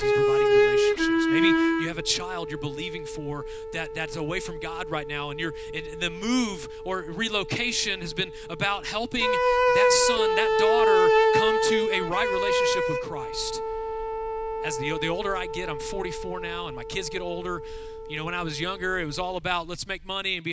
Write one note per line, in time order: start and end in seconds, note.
0.00 0.97 G#4
0.97 1.92 E4
1.92 9.18 A4
9.20 10.16 B4
10.16 12.10 A4
12.12 13.04 B4
13.04 19.33 A4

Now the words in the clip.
He's providing relationships. Maybe you have a child you're believing for that, that's away from God right now, and you're and the move or relocation has been about helping that son, that daughter come to a right relationship with Christ as the, the older I get, I'm 44 now, and my kids get older. You know, when I was younger, it was all about let's make money and be